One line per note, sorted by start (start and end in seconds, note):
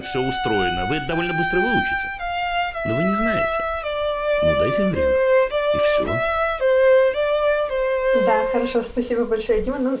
0.00 1.10 F#5
1.10 2.19 G5
2.19 2.74 F5
2.74 3.83 E5
3.83 4.93 D5
4.94 5.49 C5
5.50 6.05 D5
6.06 6.60 E5
6.60 7.14 C5
7.14 7.69 D5
7.69 8.79 C5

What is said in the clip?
все устроено. Вы это довольно быстро выучите. Но вы не знаете. Ну, дайте им время. И все. Да, хорошо, спасибо большое, Дима. Ну,